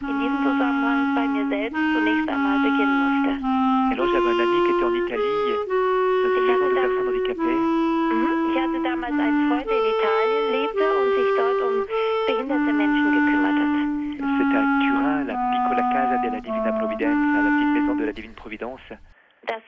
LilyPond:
\new Staff \with { instrumentName = "clarinet" } { \time 4/4 \tempo 4 = 106 cis'2. dis'4 | cis'2 c'4 f'4~ | f'4 gis'4 fis'2~ | fis'4 e'2. |
d'4 a'2 g'4~ | g'4 a'4 d'2~ | d'4 cis'2 b4~ | b4 a4 d'2 | }